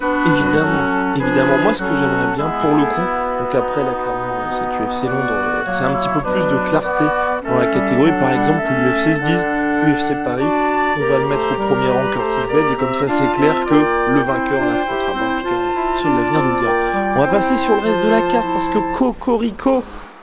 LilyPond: <<
  \new Staff \with { instrumentName = "flute" } { \time 4/4 \tempo 4 = 101 b'4 a'4 b'4 a'4 | gis'4 fis'2.~ | fis'8 d''4 cis''4 b'4 d''8~ | d''8 e''4 fis''4 e''4 fis''8~ |
fis''4. a''4 ais''4.~ | ais''2 a''4 g''4~ | g''2 a''2 | g''2 a''2 | }
  \new Staff \with { instrumentName = "oboe" } { \time 4/4 fis'2 gis'4 fis'4 | e'2 dis'2~ | dis'8 fis'4. e'8 d'4 fis'8~ | fis'8 a'2.~ a'8~ |
a'4. d''4. c''8 ais'8 | b'8 c''8 d''8 e''8 f''8 e''8 d''4 | c''2. d''4~ | d''4 c''2. | }
  \new Staff \with { instrumentName = "clarinet" } { \time 4/4 d'4 cis'4 d'4 cis'4 | b1~ | b4. ais4 fis4 b8~ | b8 cis'4 d'4 cis'4 d'8~ |
d'4. fis'4 g'4.~ | g'2 f'2 | e'8 f'8 g'8 e'8 f'2~ | f'4 e'4 f'4 e'4 | }
  \new Staff \with { instrumentName = "bassoon" } { \time 4/4 b4 fis4 f4 fis4 | gis8 a8 b2~ b8 b,8~ | b,4. fis4 b,4 b8~ | b8 a8 g8 fis8 g8 a4 d8~ |
d4. d'4 ais8 a8 g8~ | g8 a8 ais8 c'8 d'8 c'8 ais4 | c'8 d'8 e'8 c'8 f'8 e'8 d'8 c'8 | ais8 g8 c'4 f2 | }
>>